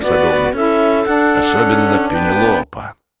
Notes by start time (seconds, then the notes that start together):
0.00 B3 F#4 B4 D5
0.52 C#4 E4 A4 E5
1.05 D4 F#5
1.60 C#4
2.09 B3 B4 G5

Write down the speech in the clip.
садовник. Особенно Пенелопа,